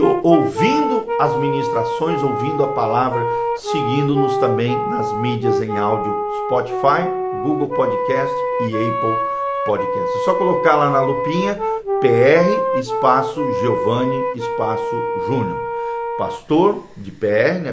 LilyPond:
\new Staff \with { instrumentName = "saxophone" } { \time 4/4 \tempo 4 = 117 f'8 g'8 a'4 ais'2 | gis'2 ais'4 gis'4 | g'4 gis'4. g'8 gis'4~ | gis'4 fis'2 b'4~ |
b'4 cis''2 b'4~ | b'2~ b'8 a'8 g'4 | c''4 a'4 b'2 | ais'1 | }